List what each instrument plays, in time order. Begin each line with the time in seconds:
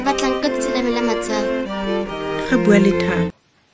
0.00 cello C4, viola C4, violin G4 D#5
0.44 cello A3, violin F4 C5
0.82 cello A#3, viola A#3
0.90 violin D5
1.25 cello A3, viola C4, violin C5
1.64 cello G3, viola G4, violin A#4 D5
1.85 viola F4, violin A4
2.05 cello D#3, viola G4, violin A#4 D#5
2.47 cello F3, viola F4, violin C5
2.91 cello F2, violin A4
3.09 viola D#4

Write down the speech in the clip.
batlang ka tsatsi la me la matsalo? ga bua lethabo